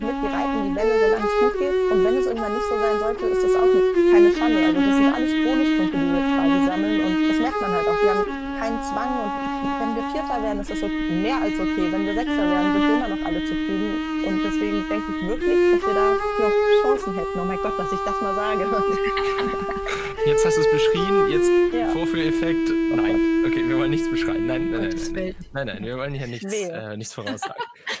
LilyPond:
\new Staff \with { instrumentName = "viola" } { \time 4/4 \tempo 4 = 76 cis'4 a'8 gis'8 fis'4 gis'4 | fis'4 f'8 dis'8 cis'8 dis'4 cis'8~ | cis'8 dis'4 gis'4 cis'4.~ | cis'4. dis'2 d'8~ |
d'8 dis'2. f'8 | g'8 gis'4 g'2~ g'8~ | g'4. a'4 g'8 f'8 e'8~ | e'1 | }